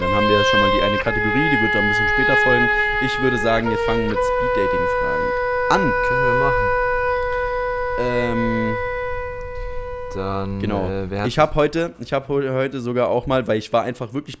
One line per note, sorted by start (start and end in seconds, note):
0.00 1.03 C5
1.05 3.63 G#4
3.63 4.14 A#4
4.14 10.87 B4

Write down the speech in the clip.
Dann haben wir ja schon mal die eine Kategorie, die wird dann ein bisschen später folgen. Ich würde sagen, wir fangen mit Speed-Dating-Fragen an. Können wir machen. Ähm, Dann, genau. äh, ich habe heute, ich habe heute sogar auch mal, weil ich war einfach wirklich